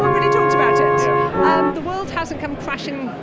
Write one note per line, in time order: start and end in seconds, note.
0.00 1.29 C#3
0.00 1.33 F4
0.00 1.31 G#4
0.00 1.31 C#5
1.32 1.78 F#3
1.32 1.76 C#4
1.32 1.76 F#4
1.32 1.75 A4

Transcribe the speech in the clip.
one really talked about it. Yeah. Um, the world hasn't come crashing